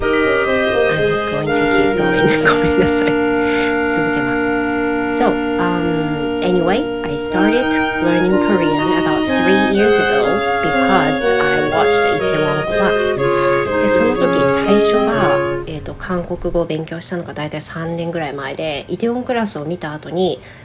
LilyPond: <<
  \new Staff \with { instrumentName = "violin" } { \time 4/4 \tempo 4 = 123 dis''2. f''4 | g''4 f''2.~ | f''1~ | f''2. g''4~ |
g''8 gis''8 ais''2 gis''4 | fis''4 f''2 fis''4 | f''4 dis''2 cis''4 | c''4 cis''4 dis''4 cis''4 | }
  \new Staff \with { instrumentName = "clarinet" } { \time 4/4 ais'4 c''2 ais'4~ | ais'1~ | ais'1~ | ais'1~ |
ais'2 dis''2 | c''4 cis''2.~ | cis''2 c''4 gis'4~ | gis'1 | }
  \new Staff \with { instrumentName = "clarinet" } { \time 4/4 g'2 gis'4 d'4 | dis'4 d'2.~ | d'1~ | d'2. dis'4~ |
dis'4 f'4 fis'4 dis'4 | gis'2. fis'4 | gis'4 ais'4 gis'8 fis'8 f'4 | dis'4 cis'4. c'8 f'4 | }
  \new Staff \with { instrumentName = "tuba" } { \time 4/4 dis'8 cis'8 c'8 ais8 gis4. g8 | f8 dis8 ais2.~ | ais1~ | ais2. dis'4~ |
dis'4 d'4 dis'4 c'4 | gis4 cis'4 c'4 ais4 | gis4 fis4 gis4 cis4 | gis8 fis8 f8 cis8 gis4 cis4 | }
>>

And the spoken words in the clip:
た。I'm going to keep going. ごめんなさい。続けます。So, um, anyway, I started learning Korean about three years ago because I watched Itaewon Class. で、その時最初は えーと、韓国語を勉強したのが大体3年ぐらい前でイテウォンクラスを見た後に